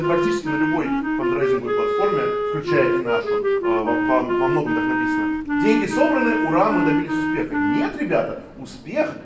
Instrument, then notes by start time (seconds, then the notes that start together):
clarinet
0.00 F4
0.42 D#4
0.81 C#4
1.01 D#4
1.20 F4
1.39 G4
1.64 G#4
2.64 F4
3.03 A#4
3.23 G#4
3.42 G4
3.60 F4
3.83 D#4
4.25 F4
4.62 D#4
5.45 D4
5.87 D#4
6.66 D4
7.04 D#4
7.50 D4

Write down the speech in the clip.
практически на любой фандрайзинговой платформе, включая и нашу, э, во, во многом так написано. Деньги собраны, ура, мы добились успеха. Нет, ребята, успех